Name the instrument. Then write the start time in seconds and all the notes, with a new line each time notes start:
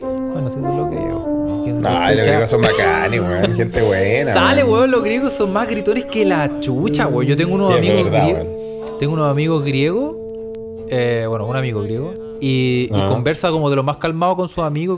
tuba
0.01 C4
0.63 F4
0.94 E4
1.23 D4
1.87 C4
2.18 A#3
2.48 A3
2.80 G3
3.10 F3
3.73 A#3
4.34 C4
4.97 C#4
6.17 D4
6.82 D3
7.42 A3